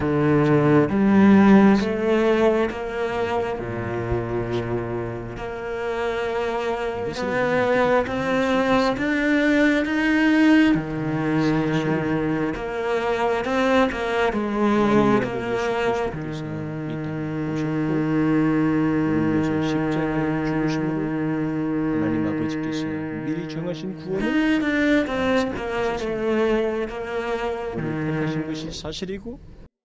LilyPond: \new Staff \with { instrumentName = "cello" } { \time 4/4 \tempo 4 = 67 d4 g4 a4 ais4 | ais,2 ais2 | b4 c'4 d'4 dis'4 | dis2 ais4 c'8 ais8 |
gis4 ais4 dis2~ | dis1~ | dis2. dis'8 d'8 | c'8 ais8 a4 ais4 dis4 | }